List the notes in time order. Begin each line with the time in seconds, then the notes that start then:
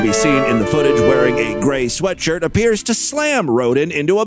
0.00 A3 A4 C#5
0.06 E5
0.31 G4
0.60 D3 F4 A4 D5